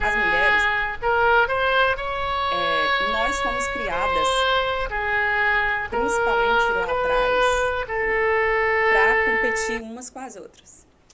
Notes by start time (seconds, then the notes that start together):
0.00 G#4
1.01 A#4
1.48 C5
1.97 C#5
3.91 C5
4.90 G#4
5.92 A#4
6.87 B4
7.87 A4